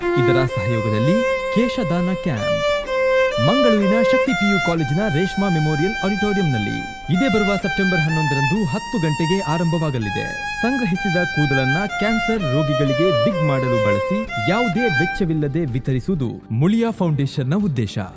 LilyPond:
\new Staff \with { instrumentName = "violin" } { \time 4/4 \tempo 4 = 126 f'4 c''2.~ | c''4 d''4 c''4 d''4 | c''4 f''4 g''2~ | g''2. f''4 |
g''4 a''4 ais''2~ | ais''4 gis''2 g''4~ | g''4 f''4 dis''4 d''4 | c''2 f''4 g''4 | }